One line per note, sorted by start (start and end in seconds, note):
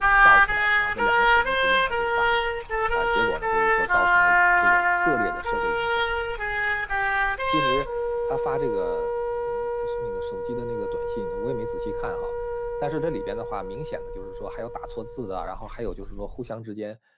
0.00 0.47 G4
0.47 0.95 G#4
0.97 1.44 A#4
1.44 1.90 C5
1.90 2.62 A#4
2.69 2.89 A4
2.89 3.38 A#4
3.41 3.88 A4
3.88 5.44 F4
5.44 6.38 A#4
6.38 6.86 G#4
6.89 7.37 G4
7.38 7.85 C5
7.85 15.47 A#4